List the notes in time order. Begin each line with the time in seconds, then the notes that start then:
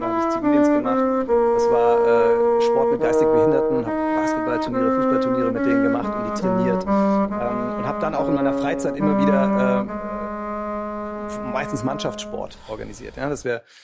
0.00 E4
0.41 D4
0.82 C4
1.27 A#3
2.98 D#3
3.85 D#4
4.71 C4
5.54 C#4
6.02 G#3
6.41 F#3
6.85 G3
7.29 G#3
8.12 C#3
8.98 G3
9.86 G#3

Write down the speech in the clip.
Dann habe ich Zivildienst gemacht. Das war äh, Sport mit geistig Behinderten, habe Basketballturniere, Fußballturniere mit denen gemacht und die trainiert. Ähm, und habe dann auch in meiner Freizeit immer wieder äh, äh meistens Mannschaftssport organisiert. Ja, das wäre,